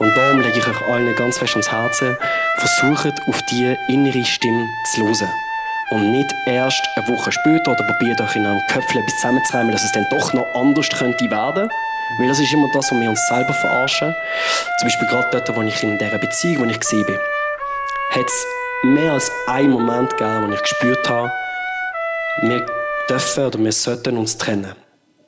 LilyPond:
\new Staff \with { instrumentName = "trumpet" } { \time 4/4 \tempo 4 = 82 e''8 d''8 c''4 d''4 e''8 f''8 | g''2 a''2 | g''2 f''4 g''4 | a''4 g''4 e''2 |
a''4. g''8 f''4 e''4 | f''4 e''2 d''4 | cis''4 b'2 a'4 | d''4 fis''4 e''4 d''4 | }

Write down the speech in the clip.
Und darum lege ich euch allen ganz fest ans Herzen, versucht auf die innere Stimme zu hören. Und nicht erst eine Woche später oder probiert euch in einem Köpfchen etwas zusammenzureimen, dass es dann doch noch anders könnte werden. Weil das ist immer das, wo wir uns selber verarschen. Zum Beispiel gerade dort, wo ich in dieser Beziehung, wo ich gesehen bin, hat es mehr als einen Moment gegeben, wo ich gespürt habe, wir dürfen oder wir sollten uns trennen.